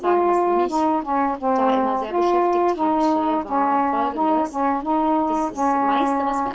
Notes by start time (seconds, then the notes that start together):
0.00 F4
0.68 D#4
1.02 C#4
1.38 C4
2.08 F4
2.75 D#4
3.45 C#4
4.13 D#4
4.49 C#4
4.82 D#4
5.51 C#4